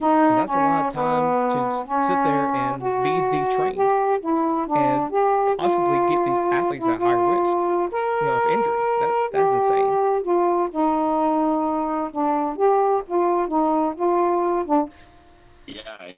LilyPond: \new Staff \with { instrumentName = "saxophone" } { \time 4/4 \tempo 4 = 129 dis'4 cis'4 b2 | cis'2 fis'2 | g'4 e'4 d'4 g'4 | f'2~ f'8 e'8 f'4~ |
f'4 ais'2. | g'2 f'4 dis'4~ | dis'2 d'4 g'4 | f'4 dis'4 f'4. d'8 | }